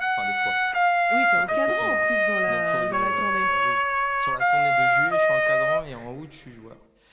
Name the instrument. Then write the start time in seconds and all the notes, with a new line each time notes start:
trumpet
0.00 F#5
0.74 F5
1.47 D#5
2.92 C#5
4.39 F5
5.10 D#5